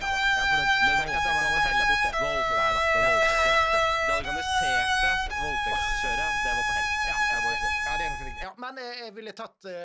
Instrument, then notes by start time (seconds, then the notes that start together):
violin
0.00 G5
1.07 G#5
2.12 E5
4.23 F#5
5.30 G#5